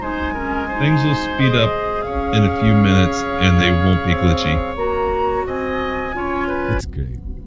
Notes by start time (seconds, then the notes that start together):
0.00 G#3 D#4 C5 G#5
0.34 C#4 A#4
0.68 D#4 C5
1.39 G#4 D#5
2.02 C#4 C#5 F5
4.08 C4
4.75 A#3 F#4 A#5
5.46 C4 D#5 G#5
6.13 C#4 F4 C#5
6.47 B4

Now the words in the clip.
things will speed up in a few minutes, and they won't be glitchy. That's great.